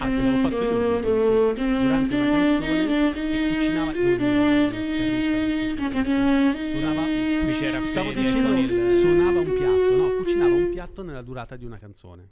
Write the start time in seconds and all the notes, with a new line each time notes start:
0.00 C4
0.51 A#3
1.03 A3
1.57 C4
2.11 D4
2.62 D#4
2.87 D4
3.14 D#4
3.94 F4
4.18 D4
4.72 D#4
5.78 C#4
5.92 C4
6.05 C#4
6.54 D#4
8.15 C4
8.68 F4
9.45 F#4
10.24 F4